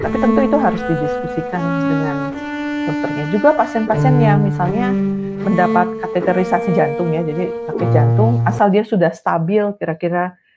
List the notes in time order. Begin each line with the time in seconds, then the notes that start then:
0.04 A3
0.77 B3
1.55 C#4
2.33 D4
3.93 D3
4.65 G3
5.44 A3
6.26 A#3
7.80 A#2